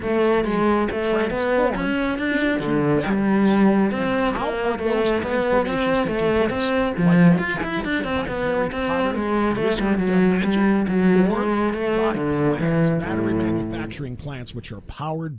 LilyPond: \new Staff \with { instrumentName = "cello" } { \time 4/4 \tempo 4 = 138 a4 gis4 a4 b4 | cis'4 d'4 d4 g4~ | g4 c'4 ais4 a4 | b4 c'4 a4 c'4 |
f4 f'8 e'8 d'8 c'8 b4 | c'4 gis4 a8 g8 fis4 | g4 fis4 gis4 a4 | d4 e4 a,2 | }